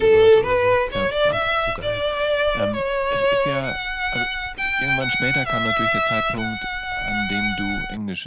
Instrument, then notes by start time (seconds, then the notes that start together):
violin
0.00 A4
0.43 B4
0.91 C#5
1.11 D5
1.32 E5
1.82 D5
2.73 C#5
3.62 F#5
4.57 G5
5.00 F#5
5.45 E5
6.37 F#5